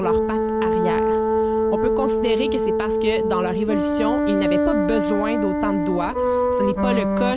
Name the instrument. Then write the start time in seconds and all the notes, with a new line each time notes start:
bassoon
0.00 A3
3.66 D4
6.12 B3
6.75 G3